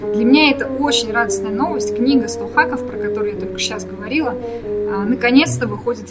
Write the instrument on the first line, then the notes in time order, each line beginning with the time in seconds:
tuba
0.01 G#3
0.43 C#4
0.62 C4
0.86 A#3
1.05 G#3
1.25 G3
1.66 G#3
2.09 A#3
2.54 B3
2.92 G#3
3.35 F#3
4.20 B3
4.41 A#3
4.62 G#3
5.03 F#3
5.45 B2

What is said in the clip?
Для меня это очень радостная новость. Книга «100 хаков», про которую я только сейчас говорила, э, наконец-то выходит